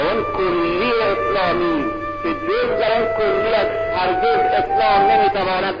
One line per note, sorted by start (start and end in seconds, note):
0.00 2.66 D5
2.69 3.99 E5
3.99 4.65 F#5
4.67 5.34 G5